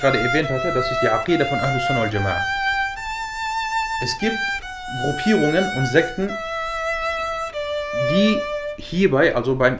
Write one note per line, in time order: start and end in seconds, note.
0.00 0.42 F5
0.42 1.25 E5
1.28 2.11 F5
2.13 2.96 G5
2.96 4.19 A5
4.19 4.60 G5
4.62 6.27 F#5
6.27 7.52 E5
7.53 8.78 D5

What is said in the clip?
gerade erwähnt hatte, das ist die Aqidah von Ahlus Sunnah al-Jama'a. Es gibt Gruppierungen und Sekten, die hierbei, also beim